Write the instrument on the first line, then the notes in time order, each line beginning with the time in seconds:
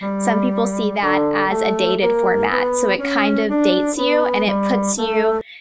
bassoon
0.00 G3
1.01 D3
1.47 A3
2.01 A#3
2.49 B3
2.97 C#4
3.48 D4
3.96 B3
4.45 G3
4.97 A3